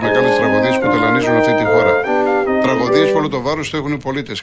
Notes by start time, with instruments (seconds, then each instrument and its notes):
0.00 tuba G#3, trombone D#4, horn C5, trumpet G#5
0.21 trombone D4
0.40 tuba C4, trombone D#4
0.62 trumpet G5
0.81 tuba D4, trombone F4, trumpet F5
1.04 horn A#4
1.21 trombone D#4, tuba D#4, trumpet G5
1.63 tuba A3, horn C5, trumpet F5
2.02 tuba B3, trombone D4, horn G4, trumpet G5
2.25 trumpet F5
2.45 tuba C4, trombone D#4, trumpet D#5
2.67 horn A4
2.85 tuba G3, trombone G4, horn B4, trumpet D5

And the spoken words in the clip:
μεγάλες τραγωδίες που ταλανίζουν αυτή τη χώρα. Τραγωδίες που όλο το βάρος το έχουν οι πολίτες.